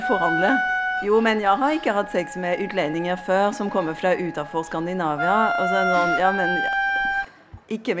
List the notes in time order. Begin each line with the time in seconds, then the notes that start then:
0.00 F#5
1.03 G#5
5.16 F5
6.21 G5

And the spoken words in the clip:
forhandle. Jo, men jeg har ikke hatt sex med utlendinger før som kommer fra utenfor Skandinavia. Og så er det sånn, ja, men ikke